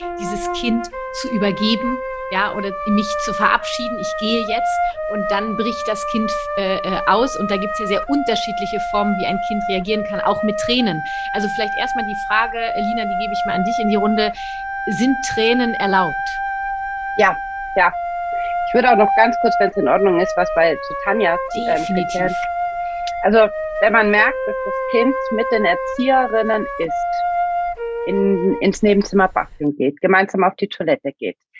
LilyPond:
\new Staff \with { instrumentName = "flute" } { \time 4/4 \tempo 4 = 67 f'4 c''2 d''4 | dis''4 f''8 dis''8 d''2 | dis''4 f''2 dis''4 | g''2 f''2 |
g''1 | f''4 g''8 f''8 dis''4 cis''8 c''8 | f''2 dis''4 c''4~ | c''4 cis''4 f''4 ais'4 | }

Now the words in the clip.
dieses Kind zu übergeben, ja, oder mich zu verabschieden, ich gehe jetzt und dann bricht das Kind äh, äh aus. Und da gibt es ja sehr unterschiedliche Formen, wie ein Kind reagieren kann, auch mit Tränen. Also vielleicht erstmal die Frage, Lina, die gebe ich mal an dich in die Runde. Sind Tränen erlaubt? Ja, ja. Ich würde auch noch ganz kurz, wenn es in Ordnung ist, was bei zu Tanjas ähm, Kriterien. Also wenn man merkt, dass das Kind mit den Erzieherinnen ist, in, ins Nebenzimmer basteln geht, gemeinsam auf die Toilette geht,